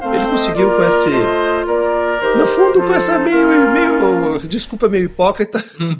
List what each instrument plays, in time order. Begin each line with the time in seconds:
0.00 bassoon A3, clarinet C4, oboe C5, flute F5
0.29 flute D#5
0.53 bassoon A#3, clarinet F4, oboe A#4, flute D5
1.10 bassoon A3, oboe C5, flute D#5
1.66 bassoon A#3, oboe A#4, flute D5
2.20 bassoon D#3, clarinet G4, flute C5
2.75 bassoon F3, clarinet F4, oboe A4
3.04 clarinet D#4
3.29 bassoon A#3, clarinet C#4, oboe F4, flute A#4